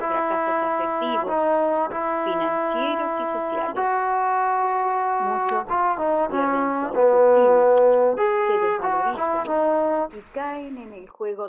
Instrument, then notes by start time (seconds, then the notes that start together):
trombone
0.00 E4
1.27 D#4
1.90 E4
3.76 F#4
5.69 F4
5.97 D#4
6.30 C#4
6.95 B3
8.17 G#4
8.82 F#4
9.17 E4
9.46 D#4